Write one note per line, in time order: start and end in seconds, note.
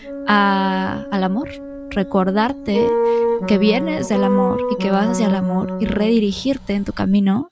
0.00 2.72 C#4
2.72 3.39 A#3
3.39 4.08 F#3
4.10 4.77 B3
4.77 6.13 F#3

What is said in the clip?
a, al amor, recordarte que vienes del amor y que vas hacia el amor y redirigirte en tu camino